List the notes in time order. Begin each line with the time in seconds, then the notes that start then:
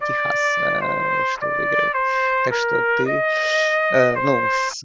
0.00 D5
0.81 C5
1.41 D5
1.93 C5
2.50 A#4
3.06 D#5
4.15 C5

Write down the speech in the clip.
Техас, э, что выиграет. Так что ты, э, ну, с